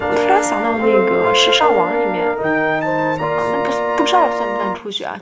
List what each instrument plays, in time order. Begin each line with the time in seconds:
0.00 tuba A#3, trombone D4, horn A#4, trumpet F5
0.79 tuba A3, trombone C4, horn C5
1.23 trombone F4
1.60 tuba A#3, trombone D4, horn A#4
2.37 tuba D#3, trombone D#4, trumpet G5
2.81 horn C5, trumpet A5
3.17 tuba A#3, trombone F4, horn D5, trumpet A#5